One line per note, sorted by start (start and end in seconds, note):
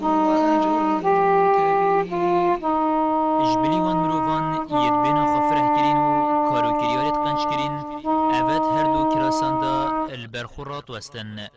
0.00 1.01 D#4
1.01 2.05 G4
2.06 2.58 F4
2.59 4.66 D#4
4.66 8.01 D4
8.01 10.08 D#4